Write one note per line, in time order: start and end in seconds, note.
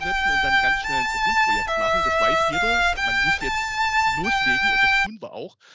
0.00 0.83 G5
0.83 1.67 A5
1.67 2.52 E5
2.52 2.95 F5
2.96 3.39 G5
3.40 4.24 A5
4.24 5.06 G5